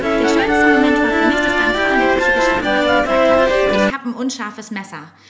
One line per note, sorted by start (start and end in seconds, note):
0.00 0.43 C#4
0.00 0.45 E4
0.00 1.30 A4
0.00 0.22 E5
0.22 0.33 F#5
0.36 0.47 G5
0.44 1.73 D4
0.44 1.10 D4
0.44 0.86 F#5
0.86 1.73 A5
1.10 1.32 E4
1.30 1.74 F4
1.30 1.95 D5
1.73 2.16 E4
1.73 2.17 G4
1.73 2.18 G5
1.98 2.62 C5
2.18 2.37 F4
2.18 2.62 F4
2.18 2.62 A5
2.37 2.58 E4
2.60 3.04 B3
2.60 3.04 D4
2.60 3.05 D5
2.60 2.84 G5
2.86 3.05 F5
3.04 3.47 C4
3.04 3.38 E4
3.04 3.69 C5
3.04 3.48 E5
3.38 3.46 F4
3.46 3.68 G4
3.46 3.70 G4
3.46 3.90 D5
3.69 3.90 G3
3.69 3.90 D4
3.69 3.90 B4